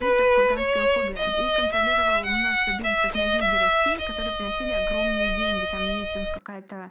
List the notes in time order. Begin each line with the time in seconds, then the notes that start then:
0.00 B4
0.56 C#5
1.16 D#5
1.72 E5
2.23 F#5
2.83 E5
3.14 D#5
3.40 E5
3.98 D#5